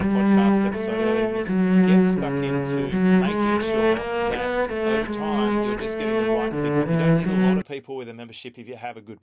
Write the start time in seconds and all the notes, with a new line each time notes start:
0.00 G3
0.73 A3
1.48 F#3
2.17 C#3
2.91 F#3
3.25 G#3
3.60 A3
3.97 A#3
4.35 B3
4.69 A3
5.06 G#3
5.79 A3
6.51 D3
6.86 E3
7.25 F#3